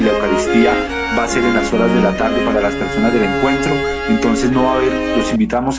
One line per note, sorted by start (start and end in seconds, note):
0.00 0.45 G#3
0.00 0.21 G#4
0.00 0.22 C5
0.00 0.46 D#5
0.23 0.44 F#4
0.23 0.43 A#4
0.43 0.65 C#4
0.43 0.65 F4
0.43 0.86 G#4
0.43 0.88 F5
0.65 0.86 C4
0.65 0.84 D#4
0.84 1.29 A#3
0.84 2.12 C#4
0.84 1.28 A#4
0.84 1.28 F#5
1.28 1.71 G#3
1.28 1.71 F4
1.28 1.71 F5
1.71 2.14 F#3
1.71 2.15 A#4
1.71 2.57 D#5
2.16 2.61 G#3
2.16 2.60 C4
2.16 5.36 G#4
2.57 3.88 C#3
2.57 4.51 C#4
2.57 4.50 F5
3.88 4.52 C#4
4.51 5.36 C4
4.51 5.36 D#4
4.51 5.36 D#5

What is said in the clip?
la Eucaristía va a ser en las horas de la tarde para las personas del encuentro. Entonces no va a haber, los invitamos